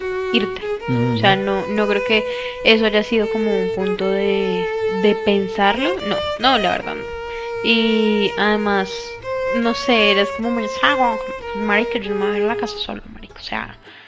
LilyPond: \new Staff \with { instrumentName = "violin" } { \time 4/4 \tempo 4 = 150 fis'4. gis'8 ais'4 b'4~ | b'1 | a'4. gis'8 a'2~ | a'2 ais'8 c''8 d''4 |
dis''4 ais'2.~ | ais'2. c''4 | cis''2 c''2~ | c''8 ais'4. gis'2 | }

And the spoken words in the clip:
irte. O sea, no, no creo que eso haya sido como un punto de, de pensarlo. No, no, la verdad no. Y además, no sé, eres como muy... "Ah, Marica, yo no me voy a ir a la casa solo, marica. O sea,